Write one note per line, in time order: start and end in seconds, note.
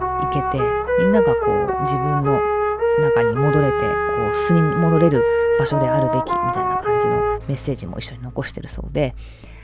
0.00 0.56 F#4
0.58 0.85 G#4
0.87 1.14 B4
1.14 1.41 A#4
1.41 1.67 G#4
1.67 2.23 F#4
2.24 2.78 G#4
2.78 3.34 A#4
3.35 5.13 G#4
5.13 5.69 A#4
5.70 6.26 D#4
6.28 6.55 F4
6.55 6.83 F#4
6.84 7.39 G#4